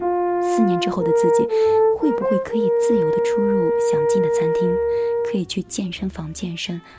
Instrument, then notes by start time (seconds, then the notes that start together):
horn
0.00 F4
0.99 A#4
1.48 A4
2.00 A#4
2.20 C5
2.49 A#4